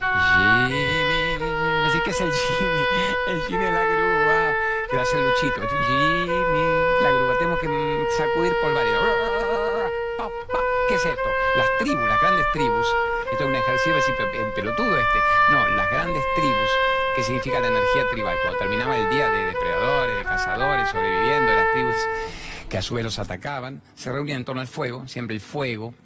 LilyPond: \new Staff \with { instrumentName = "oboe" } { \time 4/4 \tempo 4 = 86 fis'4 b'4 ais'4 b'4~ | b'4 a'2 b'4 | cis''4 b'2 ais'4~ | ais'2. b'4 |
c''4 d''4 ais'4 c''4~ | c''4 d''2 c''4~ | c''4 b'4 c''8 b'8 a'4 | b'4 fis'8 g'8 a'2 | }